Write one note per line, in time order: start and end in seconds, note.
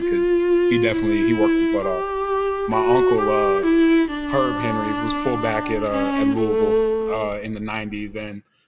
0.00 0.91 F4
0.91 1.80 E4
1.80 2.71 G4
2.72 3.17 F#4
3.17 3.63 G4
3.63 4.07 E4
4.07 5.89 D4
5.90 6.35 C#4
6.37 7.27 A3